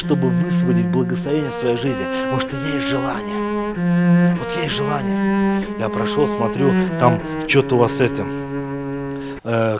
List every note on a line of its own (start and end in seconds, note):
0.02 1.24 F3
1.24 1.86 A#3
1.86 2.48 C4
2.51 3.12 C#4
3.12 3.75 G#3
3.75 4.36 F3
4.36 4.67 A#3
4.70 4.99 G#3
4.99 5.62 G3
5.64 6.56 G#3
6.56 6.87 F#3
6.88 7.19 E3
7.21 7.49 D#3
7.49 9.36 C#3